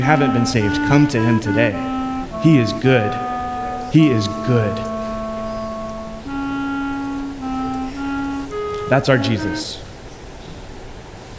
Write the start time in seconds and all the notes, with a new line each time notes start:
0.00 C4
0.57 D4
1.13 E4
1.42 D4
1.70 C4
2.29 A3
2.81 B3
3.95 A3
6.24 C#4
7.37 C4
7.92 C#4
8.48 G#4
9.06 C#4
9.34 D#4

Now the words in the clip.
haven't been saved, come to him today. He is good. He is good. That's our Jesus.